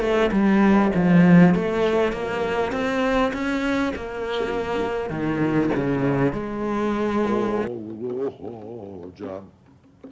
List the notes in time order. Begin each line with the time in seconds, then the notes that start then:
0.00 A3
0.31 G3
0.94 F3
1.54 A3
2.12 A#3
2.71 C4
3.33 C#4
3.95 A#3
5.09 D#3
5.75 C#3
6.32 G#3